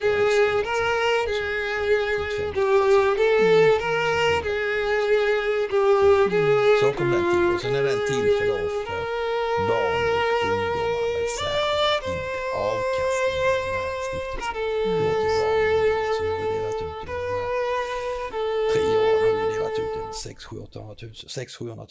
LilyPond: \new Staff \with { instrumentName = "violin" } { \time 4/4 \tempo 4 = 95 gis'4 ais'4 gis'2 | g'4 a'4 ais'4 gis'4~ | gis'4 g'4 gis'4 f'4 | gis'2 ais'2~ |
ais'2 d''4 c''4~ | c''2~ c''8. ais'16 a'4~ | a'2. b'4~ | b'4 a'2. | }